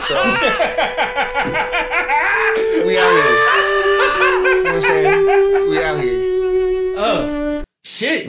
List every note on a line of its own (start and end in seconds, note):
0.00 2.33 B4
2.33 3.50 A4
3.51 4.10 G4
4.13 4.70 F#4
4.70 5.84 G4
5.84 7.02 F#4
7.05 7.64 D4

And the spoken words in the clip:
So, we out here. You know what I'm saying? We out here. Oh, shit.